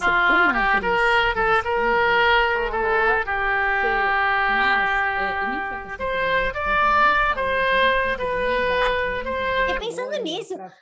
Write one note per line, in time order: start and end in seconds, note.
0.00 0.53 F4
0.53 0.80 G4
0.82 1.35 A#4
1.35 1.62 A4
1.64 2.71 A#4
2.71 3.25 A4
3.25 5.98 G4
5.99 6.53 C5
6.54 7.35 D5
7.36 8.17 C5
8.18 9.25 B4
9.25 9.79 C5